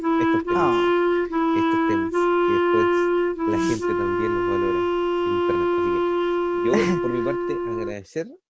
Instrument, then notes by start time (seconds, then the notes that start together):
clarinet
0.00 E4
0.44 F4
1.29 E4
2.10 F4
3.35 E4
3.78 F4